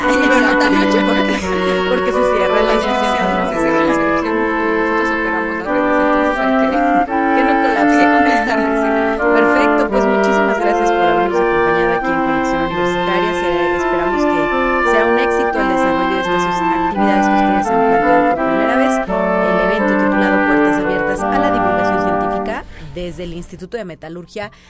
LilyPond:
<<
  \new Staff \with { instrumentName = "flute" } { \time 4/4 \tempo 4 = 85 b'2 cis''4 d''4 | e''4. d''8 c''2 | d''4 e''8 f''8 g''4 f''4 | e''4 d''4 e''4 f''4 |
g''2 a''2~ | a''4 g''2 a''4 | g''4 f''4 e''4 d''4 | c''8 b'8 a'8 b'8 g'2 | }
  \new Staff \with { instrumentName = "oboe" } { \time 4/4 fis'4 b'4 ais'4 b'4~ | b'4 a'8 gis'8 a'2 | g'2 a'2~ | a'8 g'8 f'4 ais'4 c''4 |
d''4 c''2. | d''2 c''2 | b'4 a'4 g'4 a'4~ | a'8 g'4 fis'8 d'2 | }
  \new Staff \with { instrumentName = "clarinet" } { \time 4/4 d'2 fis'2 | b4 e'2. | d'4 c'8 d'8 e'4 d'4 | cis'4 d'4 g'4 f'4~ |
f'4 e'4 f'2~ | f'2 e'4 f'8 e'8 | d'4 c'8 d'8 e'8 c'8 a4 | d'2 ais2 | }
  \new Staff \with { instrumentName = "bassoon" } { \time 4/4 b4 g4 fis4 b8 a8 | gis8 fis8 e4 a2 | b4 c'4 cis'4 d'4 | a4 ais8 a8 g4 a4 |
ais4 c'4 f4 f'8 e'8 | d'8 c'8 ais4 c'4 f4 | g4 a8 b8 c'4 fis4 | g4 d4 g,2 | }
>>